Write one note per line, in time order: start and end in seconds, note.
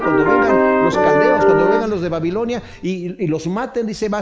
0.00 0.24 D#4
0.00 0.23 G4
0.00 0.93 G4
0.00 0.48 A#4
0.25 0.46 D4
0.25 0.47 F4
0.46 0.92 C4
0.46 0.92 D#4
0.46 0.93 C5
0.93 1.39 F#3
0.93 1.85 D4
0.93 1.38 A4
0.93 1.39 D5
1.38 1.85 G3
1.38 1.84 G4
1.38 1.85 A#4